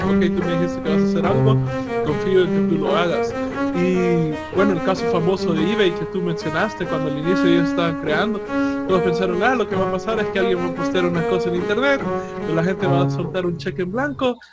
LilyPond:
\new Staff \with { instrumentName = "double bass" } { \time 4/4 \tempo 4 = 145 g4 c'4 g4 c4 | c'8 ais8 gis4 g4 gis8 ais8 | c'8 cis'8 c'8 ais4 dis'8 cis'8 c'8 | ais8 gis8 g8 gis2 dis'8~ |
dis'8 c'4 cis'2 gis8~ | gis8 cis'4 ais4 gis4 fis8~ | fis8 gis8 ais8 c'8 cis'8 c'8 ais4 | gis4 fis4 gis4 cis4 | }